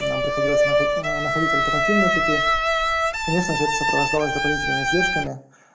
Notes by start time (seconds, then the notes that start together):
0.00 D5
1.03 E5
3.13 A5
4.20 G5